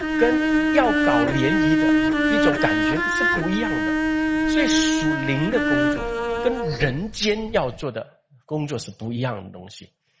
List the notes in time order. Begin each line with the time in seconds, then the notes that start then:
0.00 D#4
0.84 D4
1.31 D#4
2.12 D4
2.56 D#4
2.96 F4
3.39 D#4
5.53 D4
5.95 A#3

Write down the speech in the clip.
跟要搞联谊的一种感觉是不一样的。所以属灵的工作跟人间要做的工作是不一样的东西。